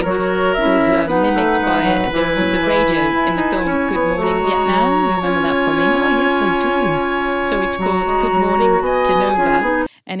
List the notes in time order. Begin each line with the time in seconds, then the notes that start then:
0.00 F#3 F#4 A#4 C#5
0.54 C#4 E4 E5
1.05 B3 D#4 B4 F#5
1.34 A3
1.60 G#3
1.83 F#3
2.11 E3 E4 G#5
2.35 F#3
2.59 E3
3.13 E4
3.35 D#4
3.65 C#4 C#5
3.93 B3
4.16 A3 F#4 A#5
4.41 G#3
4.67 F#3
5.20 C#4 F4 G#5
7.78 F#3 F#4 A#5
8.05 G#3
8.31 F#3
8.57 A#3
8.80 B3 D#5 G#5
9.32 C#4 F4 G#4
9.61 B3 D#4